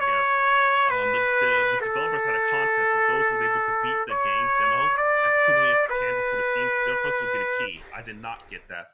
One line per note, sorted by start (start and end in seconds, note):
0.00 0.90 C#5
0.90 1.81 B4
1.81 4.08 A4
4.09 4.97 C#5
4.97 5.88 D5
5.89 7.71 B4